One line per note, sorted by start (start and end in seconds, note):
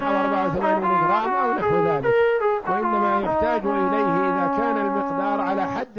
0.00 0.57 C#4
0.61 0.81 D#4
0.83 1.23 F4
1.24 1.60 F#4
1.60 2.01 G#4
2.03 2.40 A#4
2.40 2.60 G#4
2.66 2.82 F#4
2.82 3.22 F4
3.25 3.62 D#4
3.62 5.84 C#4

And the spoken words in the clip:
أو أربعة وثمانين جرام أو نحو ذلك. وإنما يحتاج إليه إذا كان المقدار على حد